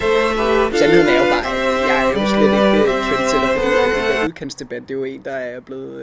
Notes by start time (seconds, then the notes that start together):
0.00 A3 A4 C5 E5
0.35 G4 B4
0.70 D4 F4 A4 F5
1.05 B4
1.42 C4 G4 C5 E5
2.14 G3 B4 D5
2.86 C4 C5 E5
3.56 B3 A4 F#5
3.93 A3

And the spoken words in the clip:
sandheden er jo bare, at jeg er jo slet ikke uh, trendsetter, fordi at den der udkantsdebat, det er jo en, der er blevet...